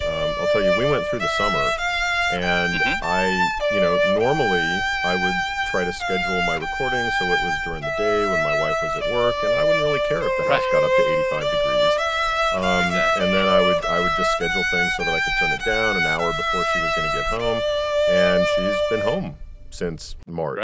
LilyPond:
\new Staff \with { instrumentName = "violin" } { \time 4/4 \tempo 4 = 100 d''2 e''4 f''4 | g''4 a''4 d''4 g''4~ | g''2 f''4 g''4~ | g''4 e''2 d''4~ |
d''4 c''2 d''4 | e''4 f''8 e''8 d''4 e''4 | fis''4 g''4 fis''4 e''4~ | e''4 d''2. | }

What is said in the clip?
Um, I'll tell you, we went through the summer. And Mhm. I, you know, normally I would try to schedule my recording so it was during the day when my wife was at work, and I wouldn't really care if the house Right. got up to 85 degrees. Um, Exactly. and then I would I would just schedule things so that I could turn it down an hour before she was going to get home, and she's been home since March.